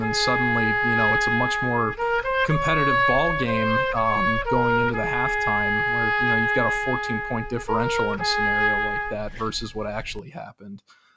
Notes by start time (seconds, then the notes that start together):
0.00 G#4
1.97 A#4
2.23 C5
2.48 C#5
3.46 C5
3.95 C#5
4.45 A#4
4.92 G#4
7.67 A#4
8.18 G#4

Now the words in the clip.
then suddenly, you know, it's a much more competitive ball game um, going into the halftime where, you know, you've got a 14 point differential in a scenario like that versus what actually happened.